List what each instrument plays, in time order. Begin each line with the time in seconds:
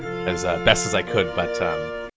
0.00 tuba F3, cello F4, clarinet A4, violin F5
1.05 tuba A#3, clarinet A#4, violin D5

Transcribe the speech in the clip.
as uh, best as I could, but um,